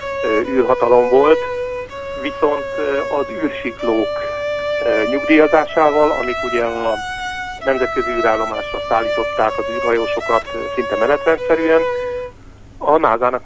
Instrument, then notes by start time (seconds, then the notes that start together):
violin
0.00 C#5
0.44 B4
1.89 C#5
3.78 D5
5.68 E5
6.65 F#5
7.60 E5
8.52 D5
9.47 C#5
9.96 D5
10.19 E5
10.45 C#5
11.37 B4